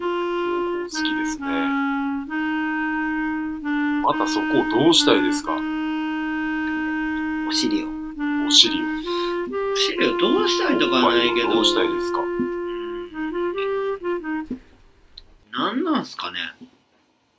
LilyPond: \new Staff \with { instrumentName = "clarinet" } { \time 4/4 \tempo 4 = 133 f'2 dis'4 cis'4~ | cis'4 dis'2. | d'4 dis'2 d'4 | dis'1~ |
dis'2 d'4 dis'4 | f'4 g'4 f'2~ | f'1~ | f'4 dis'8 f'8 g'4 f'8 dis'8 | }